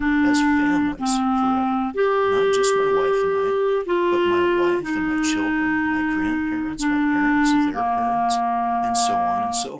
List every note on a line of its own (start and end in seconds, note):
0.00 0.95 D4
0.99 1.94 C4
1.94 3.85 G4
3.85 4.82 F4
4.82 6.75 D#4
6.79 7.73 D4
7.73 9.66 A#3